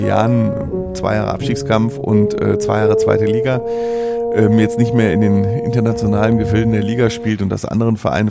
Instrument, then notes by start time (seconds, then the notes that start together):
tuba
0.00 C#4
0.69 F#3
1.40 C#3
2.07 G#3
2.78 A3
3.52 A#3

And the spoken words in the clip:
Jahren, äh, zwei Jahre Abstiegskampf und äh, zwei Jahre zweite Liga, ähm, jetzt nicht mehr in den internationalen Gefilden der Liga spielt und das anderen Vereinen